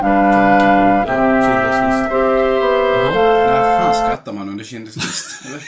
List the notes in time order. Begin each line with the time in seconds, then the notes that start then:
0.00 G3 D4 B4 F5
1.05 C3 C4 G4 E5
2.09 C4 G4 C5
2.59 B3
3.11 A3 A4 F5